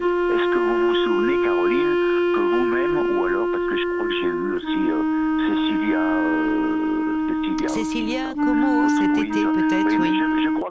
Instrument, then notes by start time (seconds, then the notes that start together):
clarinet
0.00 F4
4.62 D#4
8.34 D4
9.26 D#4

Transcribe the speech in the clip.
est-ce que vous vous souvenez, Caroline, que vous-même, ou alors parce que je crois que j'ai eu aussi euh, Cécilia, euh, Cécilia, Cécilia Como cet été peut-être. Oui, je, je, crois